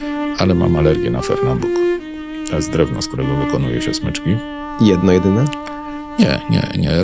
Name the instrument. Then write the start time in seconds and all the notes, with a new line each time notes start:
viola
0.00 D4
0.40 F4
1.18 G4
1.61 F4
1.99 D#4
3.19 D4
3.60 D#4
4.00 D4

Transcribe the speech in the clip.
ale mam alergię na fernambuk. To jest drewno, z którego wykonuje się smyczki. Jedno jedyne? Nie, nie, nie.